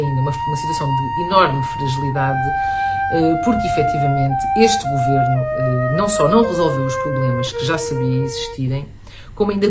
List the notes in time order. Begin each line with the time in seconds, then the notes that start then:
0.00 A#5
2.14 G5
3.21 F5
4.28 G5
4.83 F5
5.35 D#5
6.42 C5
7.51 A#4